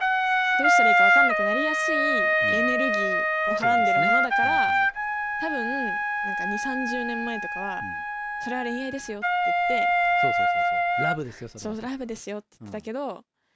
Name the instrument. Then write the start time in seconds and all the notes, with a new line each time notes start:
trumpet
0.00 F#5
0.63 F5
1.29 D#5
3.61 F5
4.29 G5
4.93 G#5
9.21 F5